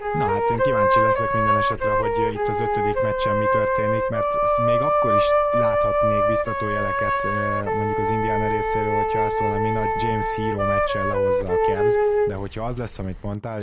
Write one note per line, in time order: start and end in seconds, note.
0.00 0.27 G#4
0.27 0.57 A#4
0.58 1.15 C5
1.15 1.74 C#5
1.80 2.02 C5
2.02 2.32 A#4
2.34 2.93 G#4
2.95 4.11 C5
4.11 6.45 D5
6.45 7.62 C#5
7.65 10.57 A4
10.57 10.87 D5
10.87 11.13 C#5
11.13 11.42 B4
11.48 11.74 A4
11.74 12.33 G#4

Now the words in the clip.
Na hát én kíváncsi leszek minden esetre, hogy itt az ötödik meccsen mi történik, mert még akkor is láthatnék biztató jeleket mondjuk az Indiana részéről, hogyha azt valami nagy James Hero meccsel lehozza a Cavs, de hogyha az lesz, amit mondtál,